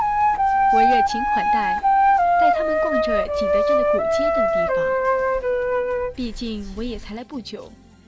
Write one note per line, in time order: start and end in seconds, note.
0.00 0.36 G#5
0.37 1.07 G5
1.07 1.79 G#5
1.82 2.18 G5
2.18 2.53 F5
2.53 3.26 D#5
3.27 3.98 D5
3.98 4.68 E5
4.68 5.40 C5
5.41 6.13 B4